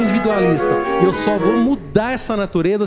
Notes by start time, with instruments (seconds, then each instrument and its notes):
0.00 double bass G#3, viola B3, flute G#4, trumpet E5
0.27 viola A#3, double bass A#3, flute F#4, trumpet D#5
0.56 viola G#3, double bass B3, flute F4, trumpet C#5
0.83 double bass A#3, viola C#4, flute G4
1.11 double bass G#3, viola D#4, flute G#4, trumpet B4
1.36 double bass F#3, viola E4, flute A#4, trumpet C#5